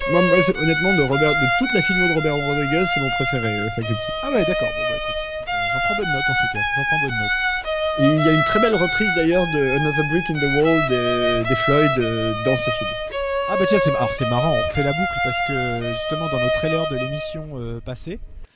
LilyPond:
\new Staff \with { instrumentName = "violin" } { \time 4/4 \tempo 4 = 110 cis''4 fis''4 f''4 fis''4 | f''2. dis''4~ | dis''2 f''4 fis''4 | gis''4 fis''4 dis''4 e''4 |
fis''4 gis''2 fis''8 e''8 | dis''4 e''4 dis''2 | cis''2 dis''4 f''4~ | f''4 dis''2. | }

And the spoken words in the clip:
Moi, moi honnêtement, de Robert, de toute la filmo de Robert Rodriguez, c'est mon préféré, euh, Faculty. Ah ouais, d'accord. Bon bah écoute, je- j'en prends bonne note en tout cas. J'en prends bonne note. Il y a une très belle reprise d'ailleurs de Another Brick in the Wall des, Floyd euh, dans ce film. Ah bah tiens, c'est alors c'est marrant, on refait la boucle parce que justement dans nos trailers de l'émission euh, passée,